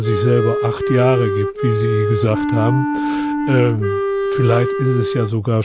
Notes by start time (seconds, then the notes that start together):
0.00 G#4
0.76 G4
1.54 G#4
2.28 D4
3.78 G4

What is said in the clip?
sich selber acht Jahre gibt, wie Sie gesagt haben. Ähm, Vielleicht ist es ja sogar